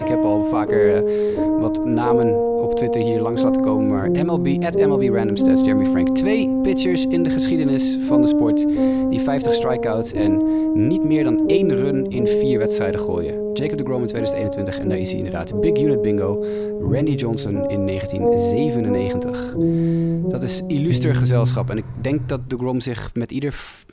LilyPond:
\new Staff \with { instrumentName = "tuba" } { \time 4/4 \tempo 4 = 89 dis'4 gis4 dis'4 ais4~ | ais4 c'4 f4 g4 | c'1 | d'4 c'4 ais4 dis'4~ |
dis'4 g4 gis2~ | gis4 cis'4 fis4 gis4~ | gis4 cis4 cis'4 ais4 | b4 e4 fis4 b,4 | }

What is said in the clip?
Ik heb al vaker eh, wat namen op Twitter hier langs laten komen. Maar MLB, at MLB Random Stats, Jeremy Frank. Twee pitchers in de geschiedenis van de sport die 50 strikeouts en niet meer dan één run in vier wedstrijden gooien. Jacob de Grom in 2021 en daar is hij inderdaad. Big Unit Bingo. Randy Johnson in 1997. Dat is illuster gezelschap. En ik denk dat de Grom zich met ieder